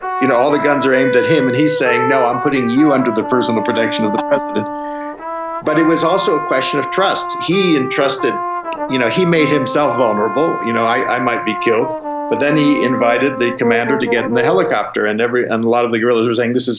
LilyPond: \new Staff \with { instrumentName = "trombone" } { \time 4/4 \tempo 4 = 130 fis'4 e'4 b'2 | a'4 fis'8 g'8 fis'8 e'8 d'4~ | d'2.~ d'16 e'8.~ | e'16 f'2.~ f'8.~ |
f'16 g'4. f'4 e'16 d'16 e'8.~ | e'16 c'4 f'2~ f'8.~ | f'4. dis'8 d'4 c'4~ | c'4. ais8 a8 ais16 c'16 ais4 | }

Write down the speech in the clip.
you know all the guns are aimed at him, and he's saying, "No, I'm putting you under the personal protection of the president." But it was also a question of trust. He entrusted, you know, he made himself vulnerable. You know, I, I might be killed, but then he invited the commander to get in the helicopter, and every and a lot of the guerrillas were saying, "This is